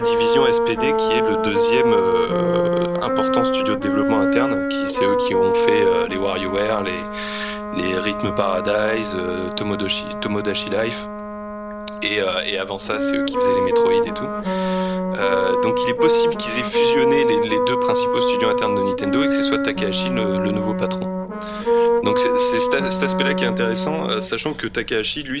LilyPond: \new Staff \with { instrumentName = "bassoon" } { \time 4/4 \tempo 4 = 79 ais4 a4 ais4 f4 | c'4 cis'4. b8 ais4 | gis1~ | gis1~ |
gis4 cis'8 b8 ais8 gis8 fis4 | b4 ais8 gis8 ais4 b4~ | b4 cis'4 fis2 | gis8 ais8 b4 fis2 | }